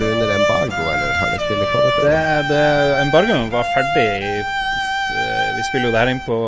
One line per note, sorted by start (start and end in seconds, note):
0.00 0.68 D5
0.70 1.38 F5
1.38 2.07 D5
2.11 3.50 G5
3.51 4.20 F5
4.20 6.29 G5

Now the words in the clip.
du under embargo, eller har det spillet kommet? Det, det, embargoen var ferdig eh, Vi spiller jo det her inn på